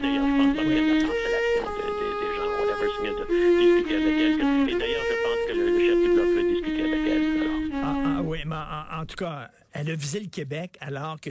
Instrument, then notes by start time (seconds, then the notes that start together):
viola
0.00 C#4
0.55 D#4
1.08 A#4
1.64 G#4
3.29 F4
3.85 D#4
4.39 C#4
4.71 F4
4.81 A#4
5.52 F4
6.62 D#4
7.70 C#4